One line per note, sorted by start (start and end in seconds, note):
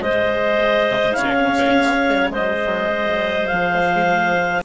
0.00 1.15 G#3
0.00 4.62 G#4
0.00 1.16 C5
0.00 1.13 D#5
1.13 2.29 C#4
1.13 2.32 C#5
1.13 2.28 F5
2.29 3.45 G#3
2.29 4.62 C5
2.29 3.46 D#5
3.46 4.62 F3
3.46 4.62 F5